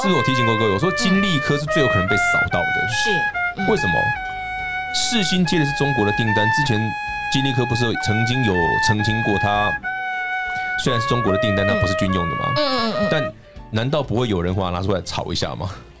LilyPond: \new Staff \with { instrumentName = "trumpet" } { \time 4/4 \tempo 4 = 144 c''2 d''2 | dis''4 f''4 fis''4 gis''4 | f''8 fis''8 gis''4 fis''2~ | fis''4 gis''2 a''4 |
gis''2. fis''4 | gis''8 a''4 gis''2 fis''8~ | fis''2 cis''4 dis''4~ | dis''4 cis''2 dis''4 | }